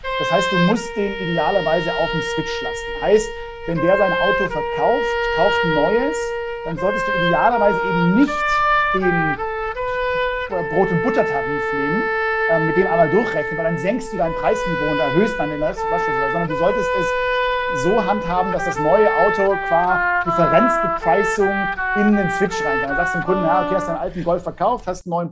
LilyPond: \new Staff \with { instrumentName = "oboe" } { \time 4/4 \tempo 4 = 80 c''4 ais'2.~ | ais'4 c''4 ais'2~ | ais'4 c''4 ais'4 d''4 | g'8 a'8 b'4 a'2~ |
a'2. b'4~ | b'4 a'4 b'2~ | b'8 a'16 g'16 a'4 g'8 f'8 e'4 | a'8 g'8 fis'8 g'8 a'8 fis'8 d'4 | }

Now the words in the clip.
Das heißt, du musst den idealerweise auf dem Switch lassen. Heißt, wenn der sein Auto verkauft, kauft ein neues, dann solltest du idealerweise eben nicht den Brot- und Buttertarif nehmen, äh, mit dem einmal durchrechnen, weil dann senkst du dein Preisniveau und erhöhst dann den Lastschlüssel, sondern du solltest es so handhaben, dass das neue Auto qua Differenzbepreisung in den Switch rein kann. Da sagst du dem Kunden, ja, okay, hast deinen alten Golf verkauft, hast einen neuen